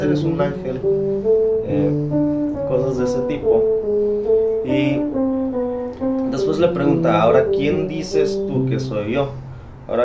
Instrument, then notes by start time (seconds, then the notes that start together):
tuba
0.00 D3
0.20 E3
0.37 F#3
0.81 G3
1.23 A3
1.68 D3
2.10 D4
2.53 C#4
2.96 B3
3.43 A3
3.82 G#3
4.24 A3
4.68 D4
5.12 C4
5.51 B3
6.00 C4
6.37 G3
6.60 F3
6.82 E3
7.26 A3
7.45 G3
7.69 F#3
8.11 G3
8.53 C3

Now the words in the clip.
eres un ángel, eh, cosas de ese tipo. Y después le pregunta, ahora, ¿quién dices tú que soy yo? Ahora